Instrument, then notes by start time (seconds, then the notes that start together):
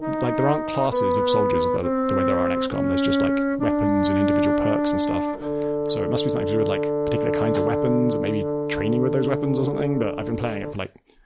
bassoon
0.00 D#4
0.89 B3
1.82 C4
2.70 C#4
3.58 D4
5.40 D3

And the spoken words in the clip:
like there aren't classes of soldiers the, the way there are in XCOM. There's just like weapons and individual perks and stuff. So it must be something to do with like particular kinds of weapons or maybe training with those weapons or something, but I've been playing it for like